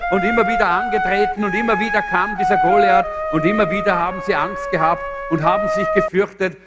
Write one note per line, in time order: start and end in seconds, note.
0.00 0.66 F5
0.67 1.35 F#5
1.36 2.36 G#5
2.36 2.69 F#5
2.69 3.02 F5
3.02 4.03 D#5
4.08 5.41 C#5
5.41 6.08 D#5